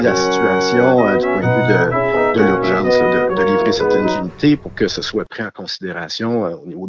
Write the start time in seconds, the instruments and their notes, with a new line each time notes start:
0.00 tuba F#3, trombone C#4, horn A#4, trumpet F#5
0.95 tuba B3, trombone B3, horn F#4, trumpet D#5
1.20 trombone C#4, trumpet E5
1.41 tuba B2, trombone D#4, horn B4, trumpet F#5
1.70 horn A4
1.90 tuba C#4, trombone E4, horn G#4, trumpet E5
2.13 tuba B3, trombone D#4
2.35 tuba A#3, trombone C#4, horn F#4, trumpet F#5
2.62 trumpet E5
2.83 tuba B3, trombone B3, trumpet D#5
3.28 tuba F#3, trombone A#3, trumpet C#5
3.55 horn E4
3.77 tuba G#3, trombone B3, horn D#4, trumpet B4
4.02 tuba F#3, trombone D#4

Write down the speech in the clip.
la situation euh, du point de vue de, l'urgence, de, livrer certaines unités pour que ce soit pris en considération euh, au niveau